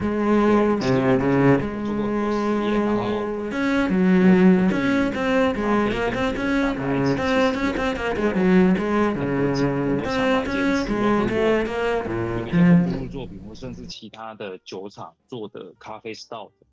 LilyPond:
\new Staff \with { instrumentName = "cello" } { \time 4/4 \tempo 4 = 149 gis2 c4 cis4 | gis1~ | gis8. cis'4 fis2 cis'16~ | cis'8. c'4 gis4 ais8 c'8 cis'16~ |
cis'8. cis4 c'4 cis'8 c'8 ais16~ | ais16 gis8 fis4 gis4 cis4~ cis16~ | cis4 c'4 cis'4 gis4 | a4 ais4 ais,4 f4 | }